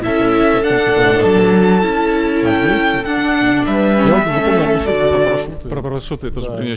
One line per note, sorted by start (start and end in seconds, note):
0.00 0.62 C#4
0.00 0.61 E4
0.00 3.66 A4
0.00 0.63 E5
0.62 1.23 D4
0.62 1.81 D4
0.62 1.22 F#5
1.22 1.83 F#3
1.22 2.44 A5
1.81 3.04 C#4
1.81 3.02 E4
2.44 3.04 G5
3.04 3.65 D4
3.04 3.96 D4
3.04 3.64 F#5
3.66 4.25 G3
3.66 4.25 B4
3.66 4.85 E5
3.96 4.08 C#4
4.08 4.23 B3
4.25 4.86 A3
4.25 4.86 C#4
4.25 5.46 A4
4.85 5.51 D3
4.85 5.46 F#4
4.85 5.46 D5